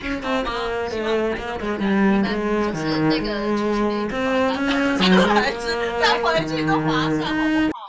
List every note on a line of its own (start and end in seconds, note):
0.01 0.22 C#4
0.22 0.45 C4
0.47 0.91 A#3
0.91 1.36 A3
1.37 1.60 A#3
1.60 1.79 G#3
1.79 2.25 G3
2.28 2.73 G#3
2.73 3.19 D#3
3.19 4.10 G#3
4.11 4.54 C4
4.54 4.99 C#4
4.99 5.21 F#3
5.21 5.43 G#3
5.43 6.33 A#3
6.37 7.26 D#3
7.26 7.71 D#4